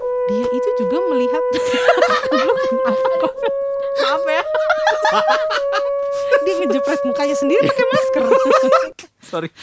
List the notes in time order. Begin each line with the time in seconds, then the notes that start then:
0.00 B4
2.21 C5
3.34 C#5
4.42 D#5
5.54 C#5
7.75 C5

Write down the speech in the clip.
dia itu juga melihat Apa ya? dia ngejepret mukanya sendiri pakai masker. Sorry.